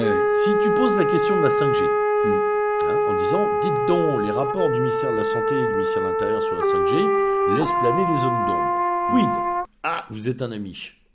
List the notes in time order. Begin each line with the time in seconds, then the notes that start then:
0.00 G#4
4.57 A4
6.60 G4
7.63 F4